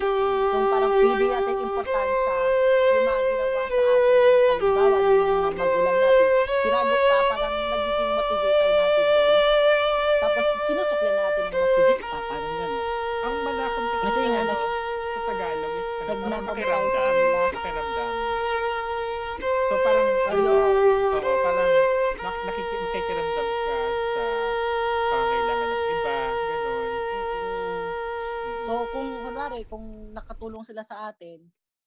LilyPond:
\new Staff \with { instrumentName = "violin" } { \time 4/4 \tempo 4 = 65 g'2 c''2 | b'4 g'4 c''4 cis''4 | d''1~ | d''8 c''8 ais'2.~ |
ais'2 c''4 ais'4~ | ais'4 c''4 g'4 c''4 | ais'1~ | ais'1 | }